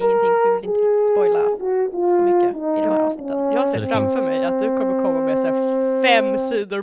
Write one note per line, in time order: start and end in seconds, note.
0.00 0.62 A#4
0.63 1.58 G#4
1.59 1.91 F#4
1.93 2.53 F4
2.53 3.16 D#4
3.18 3.78 C#4
3.78 6.62 C4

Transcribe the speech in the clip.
ingenting för vi vill inte riktigt spoila så mycket i de Ja. här avsnitten. Jag ser framför finns- mig att du kommer komma med så här fem sidor